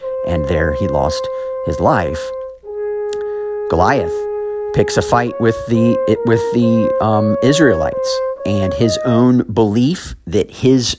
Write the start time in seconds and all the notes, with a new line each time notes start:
0.00 C5
2.63 G#4
5.25 C#5
5.73 C5
6.14 A#4
6.61 C5
7.05 C#5
7.92 C5
8.37 C#5
8.80 D#5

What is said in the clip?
and there he lost his life. Goliath picks a fight with the with the um, Israelites, and his own belief that his